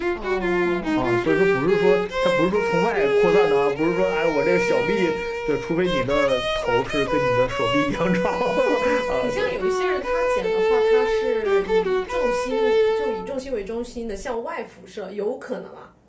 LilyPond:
\new Staff \with { instrumentName = "violin" } { \time 4/4 \tempo 4 = 144 f'8 fis'8 f'4 dis'8 f'8 g'4 | gis'4 c''4 ais'4 gis'4~ | gis'4 ais'2.~ | ais'2 c''8 cis''8 dis''4 |
ais'8 dis''8 b'4 cis''4 b'4~ | b'2. fis'4 | b'4 a'2~ a'8 g'8 | a'8 fis'8 b'4 a'2 | }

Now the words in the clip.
哦，啊，所以说不是说它不是说从外扩散的啊，不是说哎我这个小臂对，除非你的头是跟你的手臂一样长啊。你像有一些人，他减的话，他是以重心就以重心为中心的向外辐射，有可能啊。